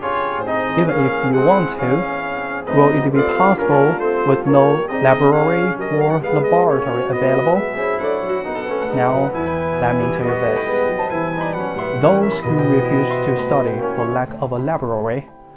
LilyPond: <<
  \new Staff \with { instrumentName = "trumpet" } { \time 4/4 \tempo 4 = 135 cis''4 dis''4 f''4 fis''4 | f''2 dis''4 f''4 | ais'4 c''4 cis''4 dis''4 | f''4 dis''8 f''16 fis''16 f''8 dis''8 cis''4 |
dis''4 e''4 fis''2~ | fis''4 gis''2 dis''4~ | dis''4 gis''4 fis''4. e''8 | dis''2. cis''4 | }
  \new Staff \with { instrumentName = "horn" } { \time 4/4 gis'1~ | gis'2~ gis'8 fis'8 f'4~ | f'2. gis'4~ | gis'4 ais'4 gis'4. fis'8~ |
fis'4 gis'4 cis''4 b'4~ | b'1~ | b'2. ais'4 | fis'1 | }
  \new Staff \with { instrumentName = "trombone" } { \time 4/4 f'4 dis'4 cis'4 c'4 | cis'2 dis'4 c'4 | cis'4 c'4 ais4 dis'4 | cis'2 b4 cis'4 |
b4. e'4. dis'8 cis'8 | dis'4 e'2 fis'4 | b4 e'8 dis'8 cis'8 b8 cis'4 | b2. cis'4 | }
  \new Staff \with { instrumentName = "tuba" } { \time 4/4 cis'4 c'4 ais4 gis4 | cis'2 c'4 a4 | ais4 a4 ais4 c'4 | cis'4 fis4 gis4 ais4 |
b4 gis8 cis'8 a8 fis8 b8 a8 | gis8 fis8 e2 b8 a8 | gis8 fis8 e4 fis2 | b,2 b4 ais4 | }
>>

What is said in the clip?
Even if you want to, will it be possible with no library or laboratory available? Now, let me tell you this. Those who refuse to study for lack of a library